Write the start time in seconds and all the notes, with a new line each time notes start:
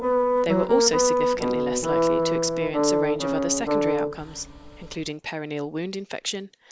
0.00 B3
0.48 F#3
0.67 A#3
0.91 B3
1.38 B2
1.81 E3
2.71 D3
3.17 C#3
3.65 D3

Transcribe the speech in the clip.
They were also significantly less likely to experience a range of other secondary outcomes, including perineal wound infection,